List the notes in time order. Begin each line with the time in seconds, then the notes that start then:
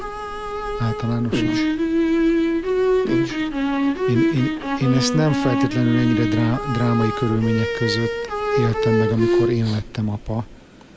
0.00 G#4
1.34 D#4
1.77 E4
2.63 F#4
3.07 E4
3.30 D#4
3.51 C#4
3.95 F#4
4.14 E4
4.37 D#4
4.61 C#4
4.80 B3
5.26 C#4
5.69 D#4
6.53 G#4
7.41 A#4
8.28 G#4
8.73 A4
9.17 F4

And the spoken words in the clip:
Általánosan? Nincs. Nincs. Én, én, én ezt nem feltétlenül ennyire drá, drámai körülmények között éltem meg, amikor én lettem apa,